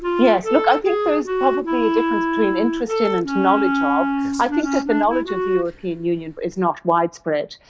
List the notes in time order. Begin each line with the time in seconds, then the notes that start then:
0.00 F4
0.42 A4
0.82 G#4
1.24 F#4
1.63 E4
2.86 A4
3.23 C#4
4.47 D4
4.62 C#4
4.84 D4
5.07 E4
5.24 F#4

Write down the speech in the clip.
Yes, look, I think there's probably a difference between interest in and knowledge of. Yes. I think that the knowledge of the European Union is not widespread